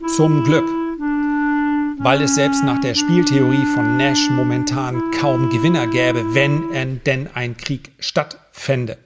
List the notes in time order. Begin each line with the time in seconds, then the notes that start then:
0.00 E4
0.97 D4
1.95 C#4
2.92 D4
4.90 E4